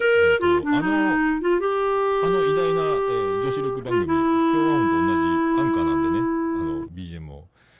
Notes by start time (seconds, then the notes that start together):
0.00 A#4
0.40 F4
0.62 D4
0.80 D#4
1.41 F4
1.60 G4
3.88 F4
4.05 E4